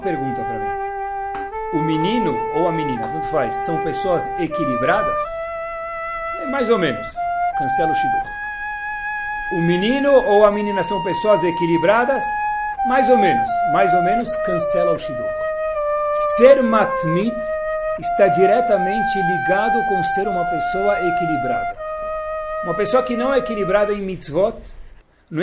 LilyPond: \new Staff \with { instrumentName = "flute" } { \time 4/4 \tempo 4 = 80 g'2 a'2 | g'2 d''4 e''4~ | e''4. f''8 g''4 gis''4~ | gis''2 ais''2 |
gis''4 g''4 f''4 dis''8 d''8 | dis''4 d''4 c''4 dis''4 | f''4 g''2 f''4~ | f''4 dis''2. | }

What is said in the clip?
pergunta para mim. O menino ou a menina, tanto faz, são pessoas equilibradas? É mais ou menos. Cancela o Shidur. O menino ou a menina são pessoas equilibradas? Mais ou menos. Mais ou menos, cancela o Shidur. Ser matmit está diretamente ligado com ser uma pessoa equilibrada. Uma pessoa que não é equilibrada em mitzvot, não